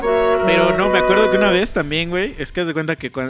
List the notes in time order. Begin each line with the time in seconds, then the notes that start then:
0.00 A#3 F#4 C#5 E5
0.37 F#3 A#4
0.78 B3 B4 D#5